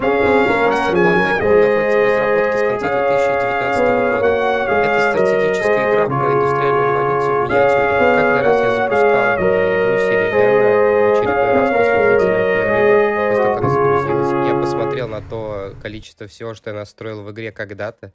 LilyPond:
<<
  \new Staff \with { instrumentName = "trumpet" } { \time 4/4 \tempo 4 = 128 f''4. fis''8 gis''4 dis''4~ | dis''2 f''2~ | f''4 fis''4 f''4 dis''4~ | dis''4 cis''2. |
f''2 fis''4 f''4 | dis''1 | f''2 dis''2~ | dis''4 cis''4 gis'2 | }
  \new Staff \with { instrumentName = "horn" } { \time 4/4 gis'4 ais'4 gis'8 ais'8 c''4~ | c''2 cis''2~ | cis''1 | c''4 gis'2. |
cis''1~ | cis''2 c''2 | cis''1 | c''4 gis'4 f'2 | }
  \new Staff \with { instrumentName = "trombone" } { \time 4/4 cis'2. gis'4~ | gis'1~ | gis'4 fis'4 gis'4 ais'4 | gis'4 f'2. |
gis'2 fis'4 gis'4 | ais'2 gis'2~ | gis'4 ais'2 gis'4~ | gis'8 fis'8 f'4 cis'2 | }
  \new Staff \with { instrumentName = "tuba" } { \time 4/4 cis'8 c'8 ais4 f8 fis8 gis4~ | gis2 cis'2 | b4 ais4 gis4 fis4 | gis4 cis2. |
cis'4 b4 ais4 gis4 | fis2 gis2 | cis'8 c'8 ais8 gis8 fis4 gis4~ | gis4 cis2. | }
>>